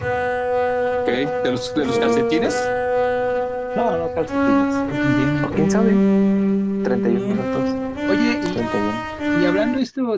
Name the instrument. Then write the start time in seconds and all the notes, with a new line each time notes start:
double bass
0.00 B3
1.85 A#3
2.46 B3
4.28 C#4
4.90 D4
5.53 G3
7.36 C4
7.95 D4
8.57 D#4
9.18 D4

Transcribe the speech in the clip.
¿Ok? ¿De los, de los sería? calcetines? No, no calcetines. de 31 O minutos. quién sabe. 31 Mm. minutos. Oye, y, 31. y hablando esto